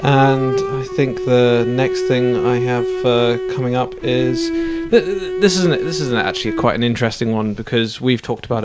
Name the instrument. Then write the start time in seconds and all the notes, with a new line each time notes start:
viola
0.00 G4
0.87 F#4
4.01 E4
4.91 F#4
6.44 E4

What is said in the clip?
And I think the next thing I have uh, coming up is th- th- this isn't this isn't actually quite an interesting one because we've talked about